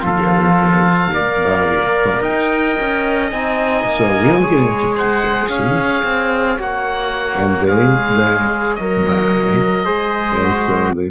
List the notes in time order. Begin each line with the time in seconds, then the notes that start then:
0.00 F3 F4 A4
0.06 F5
1.12 A#3 A#4 D5
2.20 D#4 D#5 G5
2.79 C#4
3.30 C4 D#4 G#5
3.84 A#3
4.38 G#3 G#4 C#5
4.95 C5 F#5
5.48 C#4 C#5 F5
6.03 C4
6.58 A#3 F#4 F#5
7.67 G#3 G#4 F5
8.75 F#3 A#4 D#5
9.84 G#3 G#4 C5
10.40 F#4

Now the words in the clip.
together as the body of Christ. So we don't get into possessions, and they that buy as though they